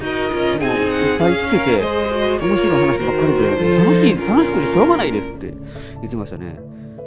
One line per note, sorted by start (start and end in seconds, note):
0.00 0.30 D#4
0.00 0.30 F#4
0.00 0.59 A#4
0.00 0.60 D#5
0.30 0.60 C#4
0.30 0.58 F4
0.58 1.20 C4
0.58 1.18 D#4
0.58 1.48 G#4
0.58 0.90 G#5
0.90 1.19 F#5
1.19 1.77 C#4
1.19 1.80 C#4
1.19 1.78 F5
1.50 1.80 A#4
1.77 2.39 G#3
1.77 2.06 G#4
1.77 2.39 C5
1.77 2.39 D#5
2.10 2.40 F#4
2.39 2.99 A#3
2.39 2.99 F4
2.39 3.58 A#4
2.39 2.98 C#5
2.99 3.57 D#3
2.99 3.56 F#4
2.99 4.18 C5
3.56 4.16 F3
3.56 3.84 F4
3.56 4.15 A4
3.84 4.14 D#4
4.14 5.35 A#2
4.14 5.33 C#4
4.14 5.34 F4
4.14 5.37 A#4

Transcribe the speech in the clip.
でも、いっぱい聞けて、面白い話ばっかりで、もう楽しい、楽しくてしょうがないですって言ってましたね。